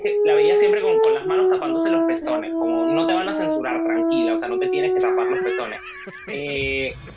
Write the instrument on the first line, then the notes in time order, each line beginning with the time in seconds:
horn
0.00 G#4
0.79 A4
1.21 F#4
1.60 E4
2.22 D#4
2.43 E4
3.24 D#4
3.66 E4
4.44 F#4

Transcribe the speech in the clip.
que la veía siempre con, con las manos tapándose los pezones, como no te van a censurar, tranquila, o sea, no te tienes que tapar los pezones. Eh,